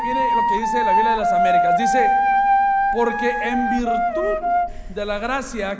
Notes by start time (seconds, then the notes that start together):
0.00 A#5
0.60 A5
1.19 F5
1.77 G5
2.94 G#5
3.51 G5
3.84 F5
4.10 D#5
4.40 F5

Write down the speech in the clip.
mire lo que dice la Biblia de las Américas. Dice, porque en virtud de la gracia